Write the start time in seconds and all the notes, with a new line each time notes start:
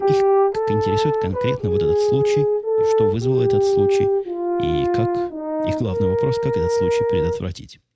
0.00 G4
0.52 A4
1.33 B4
1.60 G#4
2.63 A4
3.20 G4
4.25 F4
5.30 D#4
5.84 A#4